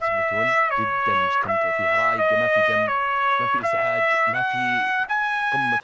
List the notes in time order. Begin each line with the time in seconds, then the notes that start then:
0.00 E5
0.70 C#5
1.47 E5
2.18 D#5
2.87 C#5
3.62 E5
4.33 F#5
5.08 G#5